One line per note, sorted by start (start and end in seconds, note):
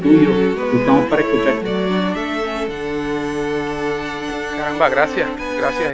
0.00 0.53 F#3
0.00 0.56 C#4
0.00 0.80 F#4
0.00 0.56 A4
0.53 1.06 G#3
0.53 1.09 B3
0.53 1.09 B4
0.83 1.63 E4
1.09 1.89 A3
1.09 1.61 A3
1.09 1.62 C#5
1.61 2.14 F#3
1.61 2.16 F#4
1.61 2.14 D5
1.89 2.42 D4
2.14 2.67 A3
2.14 5.37 A4
2.14 2.68 E5
2.43 2.69 C#4
2.67 4.28 D3
2.67 5.90 D4
2.67 5.37 F#5
4.30 4.83 D4
4.83 5.37 C4
5.37 5.90 B3
5.37 5.90 B4
5.37 5.90 G#5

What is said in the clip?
tuyo, aquí estamos para escucharte. Caramba, gracias, gracias.